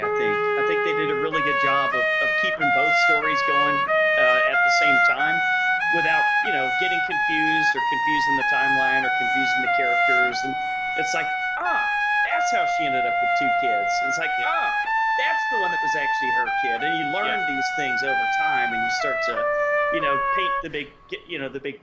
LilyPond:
\new Staff \with { instrumentName = "trumpet" } { \time 4/4 \tempo 4 = 93 gis'2 cis''4 dis''4 | f''4 cis''4 dis''4 f''4 | fis''4 gis''4 fis''4 gis''4 | ais''4 gis''4 fis''4 f''4 |
fis''2 gis''4 f''4~ | f''2 fis''8 gis''8 a''4~ | a''4. g''8 fis''2 | g''4 fis''8 e''8 d''4 cis''4 | }